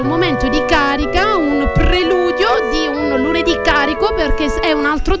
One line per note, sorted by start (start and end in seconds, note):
0.00 0.50 B2
0.00 1.00 F#4
0.00 0.98 B4
0.00 1.01 D5
0.52 1.49 B3
1.00 1.49 G4
1.00 2.00 C#5
1.00 1.98 E5
1.49 1.98 A#3
1.49 2.97 F#4
1.98 2.48 B3
1.98 3.94 B4
1.98 2.95 D5
2.48 2.97 A3
2.95 3.96 G#3
2.95 4.92 E4
2.95 3.45 E5
3.48 3.94 D5
3.94 4.92 A3
3.94 4.92 A4
3.94 4.92 C#5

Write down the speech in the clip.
un momento di carica, un preludio di un lunedì carico perché è un altro